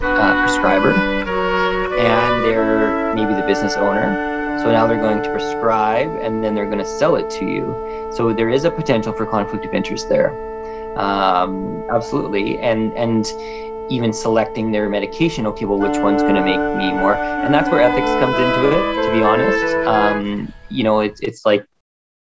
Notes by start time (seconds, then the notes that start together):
0.00 B3 D4 F#4 B4
0.62 G3 B4
1.25 F#3 F#4 A#4 C#5
1.89 B3 B4 D5
2.52 C#4 E4 A4 E5
3.14 D4 F#5
4.45 D3
5.66 A3 C#4 E5
15.77 D3 D4 F#5
17.05 D4
17.36 C#4
17.65 B3 B4
18.00 A3
18.31 G#3 E4 E5
18.63 D5
18.94 A3 C5
19.23 A4
19.60 E3 B4
19.91 G#4